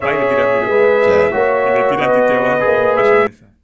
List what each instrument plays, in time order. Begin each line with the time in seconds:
0.00 tuba C#4, trombone G#4, horn C#5, trumpet E5
0.66 tuba G#3, horn B4
1.31 tuba A#3, trombone F#4, horn C#5
1.97 tuba B3, horn B4, trumpet D#5
2.60 tuba A#3, trombone G#4
2.96 tuba G#3, trumpet E5